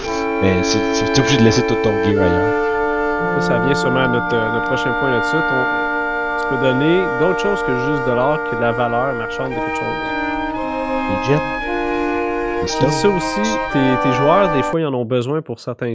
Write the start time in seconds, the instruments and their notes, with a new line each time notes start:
0.00 double bass C#4, saxophone E4, viola A4, oboe G5
2.13 double bass D4, saxophone D4, oboe F5
3.19 double bass F3
4.23 double bass A#3, viola A#4
9.48 double bass D#4, saxophone D#4, oboe G5
10.05 double bass D4
10.53 double bass C4, viola C5, oboe G#5
11.59 double bass D4, saxophone F4, viola A#4
12.66 double bass D#4, saxophone D#4, oboe G5
13.19 viola C5
13.69 double bass B3, saxophone D4, viola D5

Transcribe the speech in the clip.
Mais t'es obligé de laisser tout ton gear ailleurs. Là, ça vient sûrement à notre, euh, notre prochain point là-dessus. Ton- Tu peux donner d'autres choses que juste de l'or, que de la valeur marchande de quelque chose. Des gems? Des Puis ça aussi, tes, tes joueurs, des fois, ils en ont besoin pour certains